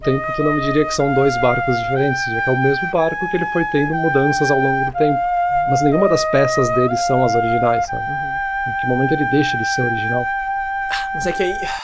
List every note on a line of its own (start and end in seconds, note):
0.01 0.98 D#5
0.98 1.96 F5
1.96 2.94 G5
2.96 3.92 G#5
3.92 4.90 G5
4.93 5.91 F5
5.91 6.88 D#5
6.88 7.86 F5
7.87 11.79 G5